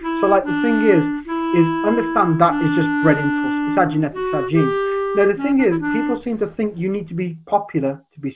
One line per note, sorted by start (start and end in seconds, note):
0.00 0.41 E4
0.42 1.24 D4
1.24 2.47 E4
2.47 4.11 D4
4.12 4.52 F#4
4.52 5.34 G4
5.34 5.55 C#4
5.55 5.66 D4
5.68 5.78 E4
5.78 6.19 D4